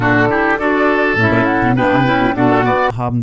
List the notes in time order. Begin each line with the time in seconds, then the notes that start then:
0.00 D3 D4 F#4 A4
0.28 E4 G4
0.57 D4 F#4 A4 D5
1.17 C#4 E4 E5
1.45 F#5
1.75 B3 D4 B4 G5
2.04 C#4 E4
2.34 D4 F#4 A4 F#5
2.65 B3 D5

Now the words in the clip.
haben, ähm, bei, die mir angeboten haben,